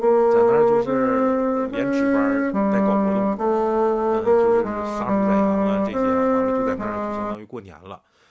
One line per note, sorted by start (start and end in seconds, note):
0.00 0.84 A#3
0.84 1.69 C4
1.71 2.52 C#4
2.52 3.37 G3
3.37 4.22 A3
4.24 4.63 A#3
4.63 5.05 G#3
5.06 5.90 G3
5.91 6.76 C4
6.78 7.35 G#3